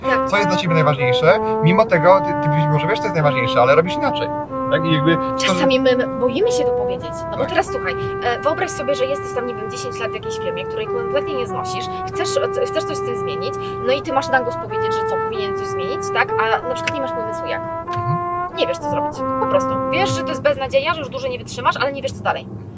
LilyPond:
\new Staff \with { instrumentName = "trombone" } { \time 4/4 \tempo 4 = 94 c'8 d'8 c'8 b8 a4 d'4~ | d'4 c'4 d'4 c'4~ | c'2 b4 e'4 | g'1 |
a'4 g'4 fis'4 g'4~ | g'2 e'4 a'4 | g'4. a'8 e'2 | f'4 e'8 d'8 c'2 | }